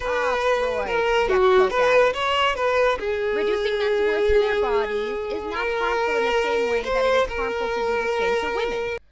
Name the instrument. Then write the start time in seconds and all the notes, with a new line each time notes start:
violin
0.00 B4
0.86 A#4
1.28 F#4
1.70 B4
2.13 C#5
2.55 B4
2.99 G#4
5.54 A#4
6.84 C5
7.28 A#4